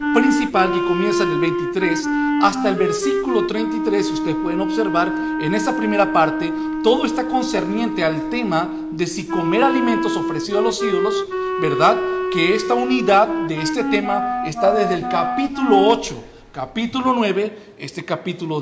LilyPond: \new Staff \with { instrumentName = "clarinet" } { \time 4/4 \tempo 4 = 120 d'4 f'2~ f'8 dis'8 | d'4 c'8 gis'8 g'8 f'8 dis'4~ | dis'1~ | dis'1~ |
dis'2~ dis'8 e'4.~ | e'4 fis'8 g'4 fis'4.~ | fis'2~ fis'8 e'8 dis'8 cis'8 | b4 ais4 b4 cis'4 | }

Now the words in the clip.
principal que comienza en el 23 hasta el versículo 33, si ustedes pueden observar, en esa primera parte, todo está concerniente al tema de si comer alimentos ofrecidos a los ídolos, ¿verdad? Que esta unidad de este tema está desde el capítulo 8, capítulo 9, este capítulo